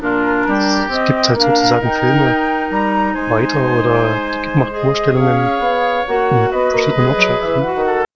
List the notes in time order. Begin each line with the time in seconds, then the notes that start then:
0.00 A#2 D4 F4 A#4
0.47 G3 G4
0.87 C4 D#5
1.33 A#3 D4 A#4 F5
1.79 D#4 G5
2.70 G3 A#5
3.14 G#3 C5 G#5
4.70 G#4 D#5
5.15 C#4 C#5 F5
5.59 B3
6.07 A#3 F#4 F#5
6.50 B3 B4 D#5
6.71 A#3
6.94 G#3 G#4
7.16 F#3
7.40 E3 E5
7.61 F#4 F#5
7.74 D#3
7.86 A4